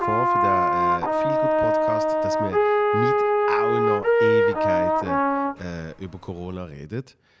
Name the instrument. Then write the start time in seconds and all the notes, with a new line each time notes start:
trombone
0.00 F4
1.05 D#4
2.52 G#4
4.03 A#4
4.54 D#4
5.05 C#4